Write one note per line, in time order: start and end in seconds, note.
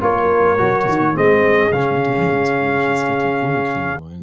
0.00 0.58 A#3
0.00 0.57 F4
0.00 1.15 A#4
0.00 1.16 C#5
0.57 0.88 F#3
0.57 1.14 F#4
0.88 1.16 D#3
1.14 1.71 G#3
1.14 1.71 C4
1.14 3.99 G#4
1.14 1.72 D#5
1.71 3.99 C#3
1.71 3.99 C#4
1.71 3.99 F5